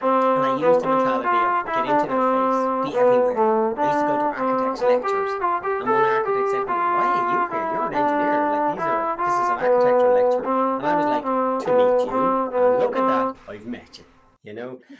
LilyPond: \new Staff \with { instrumentName = "trombone" } { \time 4/4 \tempo 4 = 144 c'4. b8 c'4 f'4 | e'8 d'8 c'2 b4 | a4 d'4. c'4 b8 | g'4 f'8 g'8 a'4 g'4 |
f'2 e'4 d'4~ | d'4 e'4 f'4 b4~ | b4 c'4 d'4 c'4 | b4 c'4 b4 c'4 | }